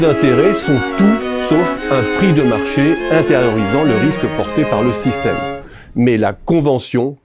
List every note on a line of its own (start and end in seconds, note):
0.00 0.59 C#4
0.00 0.60 E4
0.00 0.61 G#4
0.00 0.62 E5
0.61 1.20 A#3
0.61 1.18 C#4
0.61 1.79 F#4
0.61 0.91 F#5
0.91 1.21 E5
1.18 1.47 B3
1.18 1.77 B3
1.18 1.49 D#5
1.48 1.78 C#4
1.48 1.77 E5
1.77 2.36 C4
1.77 2.36 D#4
1.77 2.97 G#4
1.77 2.35 F#5
2.36 2.65 C#4
2.36 2.97 C#4
2.36 3.25 G#5
2.68 2.95 D#4
2.95 3.56 A3
2.95 3.54 F4
2.95 3.25 C5
3.25 4.42 C#5
3.25 3.55 F#5
3.54 3.85 A#3
3.54 3.84 C#4
3.54 3.85 F5
3.84 4.14 F#3
3.84 4.43 A#4
3.84 4.14 F#5
4.14 4.43 D#3
4.14 5.02 D#5
4.43 5.02 G#3
4.43 5.63 G#4
4.43 5.02 C5
5.02 5.62 C#3
5.02 5.64 C#5
5.02 5.61 F5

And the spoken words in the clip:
d'intérêt sont tout sauf un prix de marché intériorisant le risque porté par le système, mais la convention